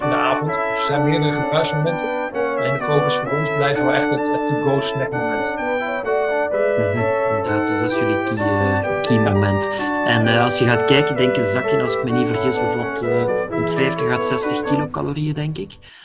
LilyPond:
<<
  \new Staff \with { instrumentName = "trumpet" } { \time 4/4 \tempo 4 = 129 d''4 e''4 fis''2 | g''4 fis''8 e''8 d''4 e''4 | fis''4 a''2 fis''4 | g''4 fis''4 e''2 |
fis''4 g''4 a''4 g''8 a''8 | ais''4 a''4 g''4 fis''4 | e''2 fis''2 | e''8 d''8 e''8 d''8 cis''4 b'8 cis''16 d''16 | }
  \new Staff \with { instrumentName = "horn" } { \time 4/4 a'1 | b'4 cis''4 b'4 a'4~ | a'1 | b'8 cis''8 d''2 cis''4 |
c''8 b'4~ b'16 c''16 d''2~ | d''1~ | d''4 cis''8 b'8 a'2 | b'8 a'8 gis'4 a'2 | }
  \new Staff \with { instrumentName = "trombone" } { \time 4/4 fis'4 e'4 d'2~ | d'4 cis'4 fis'4 e'4 | d'2 e'4 d'4~ | d'8 e'8 fis'8 d'8 b'4 a'4~ |
a'4 g'4 fis'4 g'4~ | g'4 fis'4 g'4 a'4 | b'4 a'8 g'8 fis'8 e'8 d'8 cis'8 | b4 e'2 fis'8 d'8 | }
  \new Staff \with { instrumentName = "tuba" } { \time 4/4 d'4 cis'4 d'4 cis'4 | b4 ais4 b4 cis'4 | d'2 cis'4 d'8 cis'8 | b4 a4 gis4 cis'4 |
dis'4 e'4 d'8 c'8 b8 a8 | g4 d'4 b4 a4 | g4 a4 d'8 cis'8 b8 a8 | gis8 fis8 e4 a8 b8 d'8 b8 | }
>>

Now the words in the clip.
in de avond. Dus er zijn meerdere gebruiksmomenten. Alleen de focus voor ons blijft wel echt het, het to-go snack Mm inderdaad, dus dat is jullie key, uh, key moment. En uh, als je gaat kijken, denk ik een zakje, als ik me niet vergis, bevat uh, een 50 à 60 kilocalorieën, denk ik.